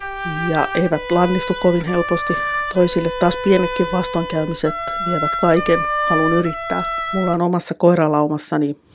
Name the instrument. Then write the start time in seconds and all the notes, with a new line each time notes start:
oboe
0.00 G4
0.91 B4
1.86 D5
2.74 B4
4.64 E5
5.55 D5
6.43 E5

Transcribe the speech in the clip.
ja eivät lannistu kovin helposti. Toisille taas pienetkin vastoinkäymiset vievät kaiken halun yrittää. Mulla on omassa koiralaumassani